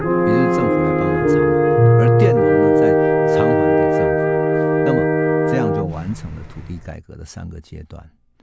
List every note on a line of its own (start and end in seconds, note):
0.00 0.61 F3
0.00 1.19 C4
0.00 2.37 F4
0.00 2.35 G#4
0.61 1.20 D#3
1.19 1.75 D3
1.19 5.89 A#3
1.75 2.34 A#2
2.35 5.87 D#3
2.35 5.90 D#4
2.35 5.88 G4